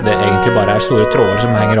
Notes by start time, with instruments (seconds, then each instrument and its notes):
0.00 bassoon F#3, clarinet F#4, oboe A#4, flute F#5
0.46 flute C#5
0.88 bassoon B3, oboe B4, flute D#5
1.09 bassoon A#3
1.29 bassoon G#3, clarinet B3
1.55 bassoon F#3, oboe A#4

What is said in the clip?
det egentlig bare er store tråder som